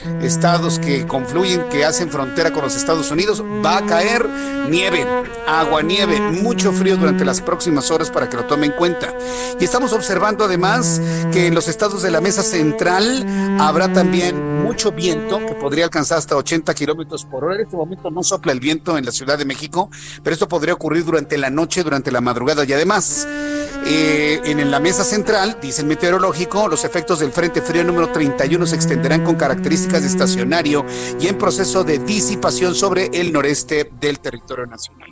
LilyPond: \new Staff \with { instrumentName = "cello" } { \time 4/4 \tempo 4 = 57 e4 b4 cis'4 gis4 | cis'8 b8 ais8 gis8 fis4 b4~ | b2 e4 a4~ | a8 g8 fis8 d8 a4 d4~ |
d1~ | d2 d'8 cis'8 b4 | ais2 b4 e4 | fis4 b,2. | }